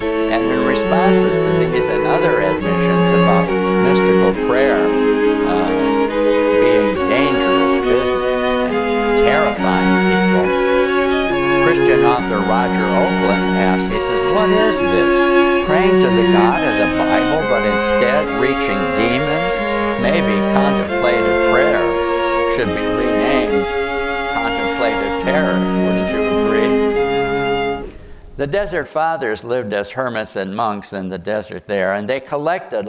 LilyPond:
<<
  \new Staff \with { instrumentName = "violin" } { \time 4/4 \tempo 4 = 69 cis''2 b'4 cis''4 | ais'4 gis'4. ais'8 b'4 | cis''4 dis''4 f''4 fis''4 | gis''2 fis''2 |
ais''4 gis''4 ais''4 gis''8 fis''8~ | fis''4 f''2 dis''4 | f''4 cis''4 dis''4 f''4~ | f''4 dis''2 f''4 | }
  \new Staff \with { instrumentName = "violin" } { \time 4/4 a'2. gis'4 | fis'4 dis'2 gis'4 | fis'2 gis'4 ais'4 | b'8 cis''16 dis''16 cis''8 gis'8 ais'2 |
cis''2. dis''4 | c''4 cis''2. | c''4 ais'4 gis'2 | ais'2 gis'2 | }
  \new Staff \with { instrumentName = "viola" } { \time 4/4 e'4 fis'2 cis'4~ | cis'4 c'4 cis'4 dis'4 | cis'4 b2 cis'8 fis'8~ | fis'4 f'4 cis'2 |
fis'4 f'4 fis'8 f'8 dis'4 | gis'2 ais'2 | f'2 dis'4 cis'4~ | cis'2 c'4 gis4 | }
  \new Staff \with { instrumentName = "cello" } { \time 4/4 a8 gis8 fis8 e8 dis4 f4 | fis4 gis2. | ais4 b4 gis4 fis4 | cis'4 cis4 fis2 |
ais8 fis16 dis'16 cis'4 fis4 c'4 | gis4 cis'8 c'8 ais8 gis8 g4 | a4 ais4 c'4 cis'4 | ais4 fis4 gis4 cis4 | }
>>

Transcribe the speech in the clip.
And in responses to these and other admissions about mystical prayer uh, being dangerous business and terrifying people, Christian author Roger Oakland asks, he says, What is this? Praying to the God of the Bible, but instead reaching demons? Maybe contemplative prayer should be renamed contemplative terror. Wouldn't you agree? The Desert Fathers lived as hermits and monks in the desert there, and they collected